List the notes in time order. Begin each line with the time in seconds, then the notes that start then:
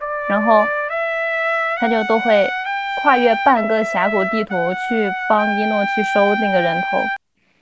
0.00 D5
0.89 E5
1.77 F#5
2.65 G5
3.55 E5
4.49 F#5
5.38 G5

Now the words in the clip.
然后他就都会跨越半个峡谷地图去帮一诺去收那个人头，